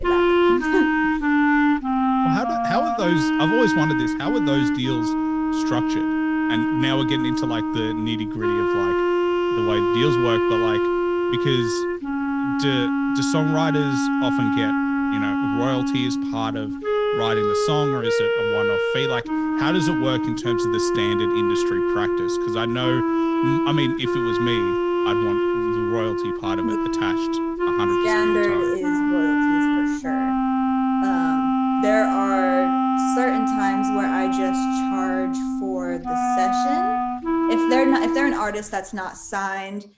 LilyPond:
\new Staff \with { instrumentName = "clarinet" } { \time 4/4 \tempo 4 = 50 f'8 dis'8 d'8 c'8 ais8 dis'4 d'8 | dis'2. f'4~ | f'2 cis'2~ | cis'2 gis'4 ais'4 |
dis'4 f'2 e'4 | f'2 e'4 f'4 | d'4 c'2.~ | c'2 b4 e'4 | }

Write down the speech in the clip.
it back. well, how do how are those? I've always wondered this. How are those deals structured? And now we're getting into like the nitty gritty of like the way the deals work, but like because do do songwriters often get you know royalty as part of writing the song or is it a one-off fee? Like how does it work in terms of the standard industry practice? Because i know i mean if it was me i'd want the royalty part of it attached 100% standard is royalties for sure. Um, there are certain times where i just charge for the session. If they're not if they're an artist that's not signed